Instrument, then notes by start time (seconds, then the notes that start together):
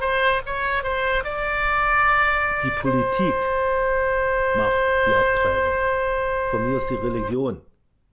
oboe
0.00 C5
0.45 C#5
0.83 C5
1.23 D5
2.84 C5